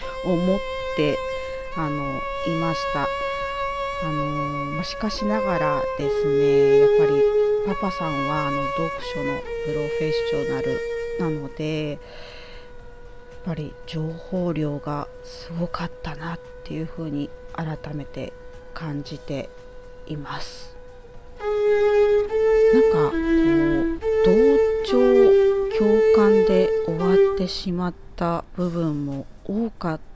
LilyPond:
\new Staff \with { instrumentName = "viola" } { \time 4/4 \tempo 4 = 70 c''2 cis''2~ | cis''2 c''4 gis'4~ | gis'4 cis''4. b'8 ais'4~ | ais'4. b'2~ b'8~ |
b'1~ | b'1~ | b'4 gis'4 a'4 e'4 | a'4 g'4 a'4. g'8 | }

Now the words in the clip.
を持ってあのいました。あの、ま、しかしながらですねやっぱりパパさんはあの読書のプロフェッショナルなのでやっぱり情報量がすごかったなっていうふうに改めて感じています。なんかこう同調共感で終わってしまった部分も多かっ